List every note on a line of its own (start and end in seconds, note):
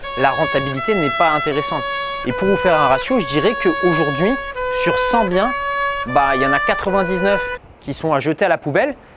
0.02 0.76 C#5
0.76 1.51 E5
1.51 2.27 C#5
2.29 3.04 B4
3.06 4.54 C#5
4.54 5.30 B4
5.31 6.07 C#5
6.07 6.83 D5
6.87 7.57 B4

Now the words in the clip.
la rentabilité n'est pas intéressante. Et pour vous faire un ratio, je dirais qu'aujourd'hui, sur 100 biens, bah, il y en a 99 qui sont à jeter à la poubelle